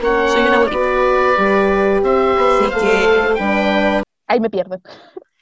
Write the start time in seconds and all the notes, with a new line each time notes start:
0.00 A#3 C#4 C#5 F#5
0.66 B3 F#4 B4 D5
1.36 G3 G4
2.02 C4 C5 E5
2.37 B3
2.70 A3 A4 F5
3.34 G3 D4 B4 G5